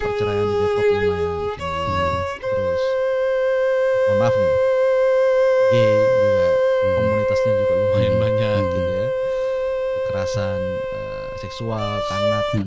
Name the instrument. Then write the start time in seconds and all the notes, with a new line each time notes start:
violin
0.00 G#4
1.59 C#5
2.42 C5
11.77 D5